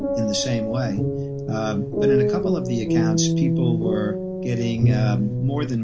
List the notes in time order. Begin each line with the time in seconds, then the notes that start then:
0.00 C#4
0.97 C#3
1.95 G#3
2.41 F#3
2.85 E3
3.82 F#3
4.81 B2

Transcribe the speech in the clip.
in the same way. Um, but in a couple of the accounts, people were getting um, more than